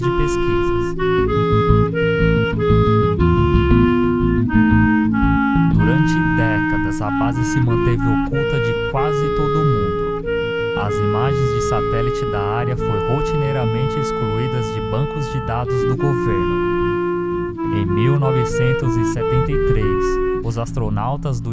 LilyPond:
\new Staff \with { instrumentName = "clarinet" } { \time 4/4 \tempo 4 = 94 f'4. fis'8 gis'4 ais'4 | gis'4 f'2 dis'4 | cis'4 dis'2 cis'8 dis'8 | f'8 cis'8 ais'4 gis'2 |
ais'4 gis'2. | a'1~ | a'8 g'8 f'2~ f'8 e'8 | f'8 a'8 ais'8 e'8 a'8 g'8 fis'4 | }